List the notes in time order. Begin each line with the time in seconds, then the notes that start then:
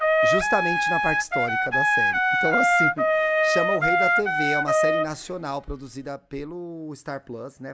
0.00 D#5
0.40 G#5
1.31 F5
1.48 F#5
1.71 G#5
2.13 F#5
2.51 F5
2.97 D#5
3.80 F5
4.24 F#5
4.67 D#5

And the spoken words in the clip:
justamente na parte histórica da série. Então, assim, chama O Rei da TV, é uma série nacional produzida pelo Star Plus, né?